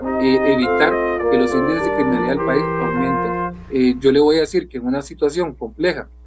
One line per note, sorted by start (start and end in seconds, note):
0.00 0.59 C4
0.00 0.61 D#4
0.00 0.59 G4
0.06 0.61 D#5
0.59 1.20 A3
0.59 1.19 C4
0.59 1.76 F4
0.59 0.91 F5
0.91 1.19 D#5
1.19 1.48 A#3
1.19 1.49 A#3
1.19 2.36 D5
1.48 1.77 A3
1.48 1.76 C4
1.76 2.08 G3
1.76 2.35 D4
1.76 3.52 A#4
2.08 2.37 F3
2.36 2.96 E3
2.36 2.94 G4
2.36 3.55 C5
2.94 3.55 F3
2.94 3.53 F4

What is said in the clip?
eh, evitar que los índices de criminalidad del país aumenten. Eh, yo le voy a decir que en una situación compleja,